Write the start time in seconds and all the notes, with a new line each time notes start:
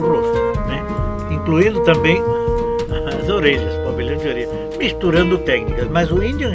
0.00 A#3
0.53 G#3
1.73 A#3
2.85 D#3